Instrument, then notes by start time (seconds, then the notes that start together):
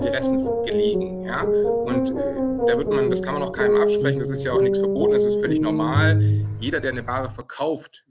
tuba
0.00 C#4
0.20 C4
0.45 A#3
0.68 G#3
0.92 F#3
1.41 G#3
1.64 A#3
1.89 C4
2.15 C#4
2.35 C4
2.58 A#3
2.85 G#3
3.06 F#3
3.57 G#3
4.01 C#3
4.52 G3
4.98 G#3
5.45 D#3
5.93 G#2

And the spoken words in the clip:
Interessen gelegen, ja? Und äh, da wird man, das kann man auch keinem absprechen, das ist ja auch nichts verboten, das ist völlig normal. Jeder, der eine Ware verkauft,